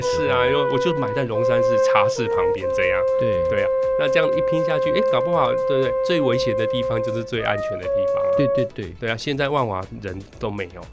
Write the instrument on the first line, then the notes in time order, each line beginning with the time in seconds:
horn
0.00 B4
1.31 C5
2.16 A#4
2.59 C5
7.38 D#5
7.82 C#5